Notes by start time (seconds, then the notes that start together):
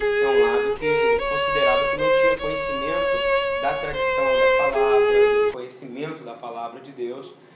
0.00 G#4
0.81 A#4
1.18 C#5
1.97 C5
2.38 C#5
3.93 C5
4.73 G#4